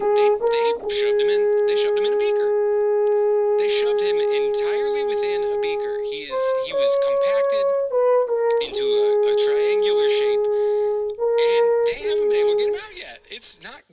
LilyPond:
\new Staff \with { instrumentName = "horn" } { \time 4/4 \tempo 4 = 150 gis'4 ais'4 gis'2~ | gis'1~ | gis'1~ | gis'2.~ gis'8. c''16~ |
c''8. cis''2. b'16~ | b'8. ais'4 gis'2~ gis'16~ | gis'1 | ais'2 gis'2 | }